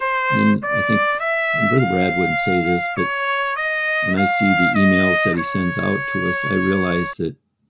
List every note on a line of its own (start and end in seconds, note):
0.00 0.59 C5
0.62 1.19 D5
1.19 1.78 E5
1.78 2.96 F5
2.96 3.56 C#5
3.56 4.15 D#5
4.17 4.74 F5
4.74 5.34 D#5
5.36 7.13 C#5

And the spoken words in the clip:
and then i think and brother brad wouldn't say this but when i see the emails that he sends out to us i realize that